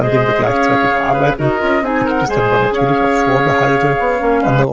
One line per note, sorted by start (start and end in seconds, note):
0.00 0.46 G#3
0.00 1.38 G#4
0.00 0.45 C5
0.00 0.45 D#5
0.45 0.89 C#4
0.45 1.13 C#5
0.45 1.36 F5
0.89 1.35 C#3
1.13 1.36 B4
1.38 1.61 D#4
1.38 1.59 F#4
1.38 1.83 A#4
1.38 1.84 D#5
1.59 1.81 C#4
1.59 1.82 F4
1.81 2.26 C4
1.81 2.26 D#4
1.81 2.04 G#4
1.81 2.07 G#5
2.04 2.27 A#4
2.04 2.29 F#5
2.26 2.70 G#3
2.26 4.18 G#4
2.26 2.73 C5
2.26 2.75 G#5
2.70 3.95 C#4
2.70 4.42 C#5
2.70 4.65 F5
3.99 4.21 B3
4.18 4.43 A#3
4.18 4.63 C#4
4.42 4.65 G#3
4.42 4.65 B4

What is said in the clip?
an denen wir gleichzeitig arbeiten. Da gibt es dann aber natürlich auch Vorbehalte anderer